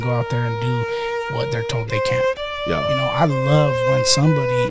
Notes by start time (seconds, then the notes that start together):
0.00 A#4
1.88 C5
2.36 D5
3.29 C5
4.23 B4